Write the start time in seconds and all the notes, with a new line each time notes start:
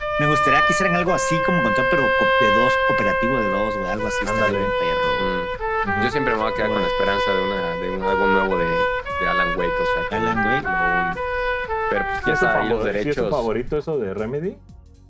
0.00 D5
1.06 C5
3.98 B4
4.26 C5
4.51 B4
5.59 A4
5.86 G4
6.11 A4
6.39 B4
8.01 A#4
8.49 B4
9.05 C#5
9.57 B4
10.11 A4
10.35 G4
10.64 F#4
11.15 B4
11.68 A4
11.94 G4
12.21 F#4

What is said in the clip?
Me gustaría que hicieran algo así como control, pero de dos, cooperativo de dos, güey. Algo así estaría Ándale. bien perro. Mm. Yo siempre me voy a quedar con la esperanza de una de un, algo nuevo de, de Alan Wake, o sea, con Alan un Wake. un- Pero pues ¿Sí quién es, tu sabe los favor- sí es tu derechos. favorito eso de Remedy?